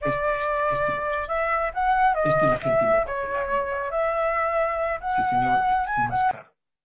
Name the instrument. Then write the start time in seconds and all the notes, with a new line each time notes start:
flute
0.01 D5
1.27 E5
1.74 F#5
2.14 D#5
2.62 E5
3.07 C#5
3.91 E5
5.00 F#5
5.86 G#5
6.10 F#5